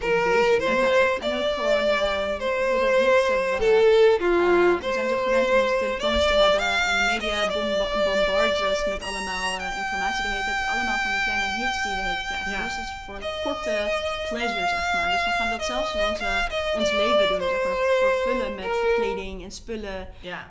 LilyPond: \new Staff \with { instrumentName = "violin" } { \time 4/4 \tempo 4 = 100 ais'4 c''4 d''2 | c''2 a'4 f'4 | c''2 d''4 f''4 | dis''8 d''2~ d''8 ais''4 |
g''1~ | g''2 dis''2 | f''2 dis''4 f''8 dis''8 | d''4 c''2 ais'4 | }